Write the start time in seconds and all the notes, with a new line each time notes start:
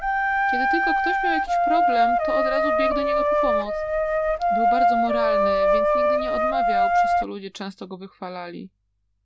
0.00 G5
1.46 F5
2.19 D#5
2.90 D5
3.65 D#5
4.38 F5
5.08 D5
6.17 D#5
6.52 F5